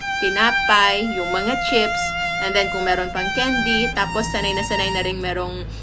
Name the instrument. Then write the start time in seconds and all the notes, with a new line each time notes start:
violin
0.00 G5
0.81 F5
3.15 G5
3.95 A#5